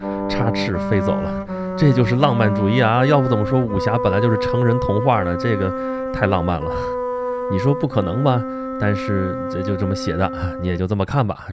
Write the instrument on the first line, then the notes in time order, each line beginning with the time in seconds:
bassoon
0.00 G2
0.72 G3
1.47 F#3
2.18 G3
2.95 C4
3.66 B3
5.11 C4
6.58 B3
7.89 C4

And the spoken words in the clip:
插翅飞走了。这就是浪漫主义啊！要不怎么说武侠本来就是成人童话呢？这个太浪漫了。你说不可能吧？但是这就这么写的，你也就这么看吧。